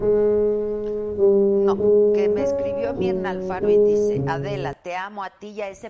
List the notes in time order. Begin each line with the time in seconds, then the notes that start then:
0.00 G#3
1.17 G3
1.78 G#3
2.37 C#4
2.98 F#3
3.61 G#3
4.14 C#3